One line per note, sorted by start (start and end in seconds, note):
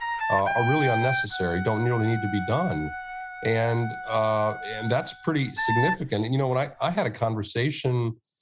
0.00 0.20 A#5
0.20 0.41 A5
0.45 1.29 G5
1.29 5.56 F#5
5.56 5.99 A5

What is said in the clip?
uh, are really unnecessary, don't nearly need to be done, and uh, and that's pretty significant. And, you know, when I, I had a conversation